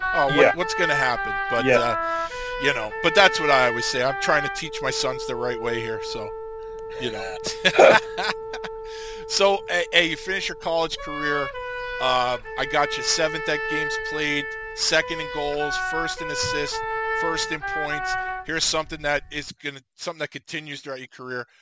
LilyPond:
\new Staff \with { instrumentName = "oboe" } { \time 4/4 \tempo 4 = 104 fis'8 g'8 a'4 g'4 e'4 | b'4 a'2 g'4 | a'1~ | a'1~ |
a'2. cis''4 | b'4. a'2~ a'8~ | a'2 b'4 fis'4 | b'4 a'4. g'8 fis'4 | }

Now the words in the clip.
Oh, what, Yeah. what's going to happen? But Yeah. uh, you know, but that's what I always say. I'm trying to teach my sons the right way here. So, you know. so, hey, you finish your college career. Um, I got you seventh at games played, second in goals, first in assists, first in points. Here's something that is gonna something that continues throughout your career.